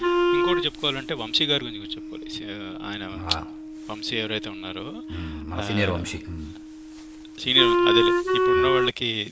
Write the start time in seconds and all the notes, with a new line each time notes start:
0.00 F4
0.64 D#4
7.55 F4
8.24 F#4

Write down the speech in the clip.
ఇంకోటి చెప్పుకోవాలంటే వంశీ గారి గురించి చెప్పుకోవాలి. ఆయన వంశీ ఎవరైతే ఉన్నారో సీనియర్ వంశీ. సీనియర్ అదేలే. ఇప్పుడున్న వాళ్ళకి